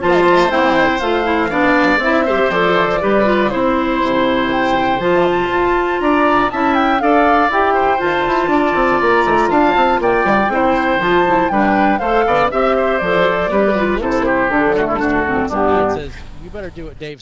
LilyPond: <<
  \new Staff \with { instrumentName = "flute" } { \time 4/4 \tempo 4 = 120 a''4 g''4 f''2 | e''4 d''2 c''4~ | c''4 g''4 a''2 | ais''4 a''8 g''8 f''4 g''4 |
a''2 ais''4 a''4 | g''2 a''4 g''4 | f''4 e''4 d''2 | c''4 a'2 g'4 | }
  \new Staff \with { instrumentName = "oboe" } { \time 4/4 c''2. d''4~ | d''8 c''4. b'4 c''4~ | c''1 | d''4 e''4 d''4. c''8~ |
c''4 d''2 f''4 | d''4 c''2 b'4 | c''8 d''8 e''8 c''4. b'4 | a'8 g'4 fis'16 e'16 fis'4 d'4 | }
  \new Staff \with { instrumentName = "clarinet" } { \time 4/4 f'4 e'4 f'8 e'8 d'4 | e'8 g'8 a'4 g'8 f'8 e'4~ | e'2 f'2~ | f'4 e'4 a'4 g'4 |
f'1~ | f'4 e'4 f'8 e'8 d'4 | a'4 g'4 a'4 g'8 f'8 | e'4 d'8 a8 d'8 c'8 b4 | }
  \new Staff \with { instrumentName = "bassoon" } { \time 4/4 f4 c'4 a4 b4 | c'4 f4 g4 c'4 | c2 f4 f'4 | d'4 cis'4 d'4 e'4 |
f'8 e'8 d'8 c'8 ais8 a8 d'8 c'8 | ais8 g8 c'4 f4 g4 | a8 b8 c'4 f4 g4 | c4 d4 d,4 g,4 | }
>>